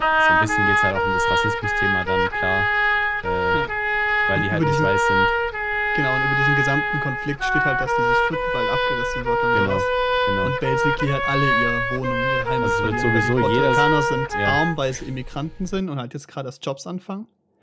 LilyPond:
\new Staff \with { instrumentName = "oboe" } { \time 4/4 \tempo 4 = 130 dis'4 gis'4 ais'4. gis'8~ | gis'8 ais'8 gis'2 ais'4 | gis'2 ais'2 | gis'1 |
fis'4 ais'4 b'2 | ais'4 b'2 ais'8. b'16 | cis''2 c''4 ais'4 | gis'4 ais'2 gis'4 | }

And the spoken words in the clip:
so ein bisschen geht es halt auch um das Rassismus-Thema dann, klar. Äh, Ja. Weil Und die halt nicht weiß sind. Genau, und über diesen gesamten Konflikt steht halt, dass dieses Viertel bald abgerissen wird und Genau, sowas. Genau. Und basically halt alle ihre Wohnungen, ihre Heimat Also wird verlieren. weil sowieso die jeder- Puerto sind Ja. arm, weil sie Immigranten sind und halt jetzt gerade erst Jobs anfangen.